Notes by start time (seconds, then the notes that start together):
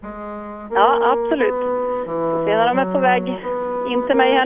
0.02 G#3
0.69 A#3
1.37 B3
2.05 E3
2.71 F#3
3.42 B3
4.11 A#3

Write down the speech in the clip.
Ja, absolut. Ska se när de är på väg in till mig här